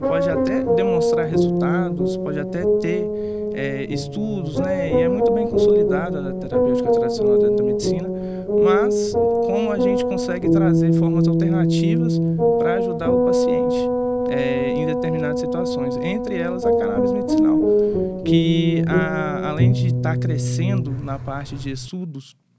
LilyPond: \new Staff \with { instrumentName = "tuba" } { \time 4/4 \tempo 4 = 92 cis'8 c'8 ais4 f4 fis4 | gis2 cis4 cis'8 b8 | ais8 gis8 fis4 b8 ais8 gis4 | fis4 gis4 ais4 b4 |
e2. ais4 | b1~ | b4. ais8 b8 dis'8 gis8 fis8 | e4 fis4 b,2 | }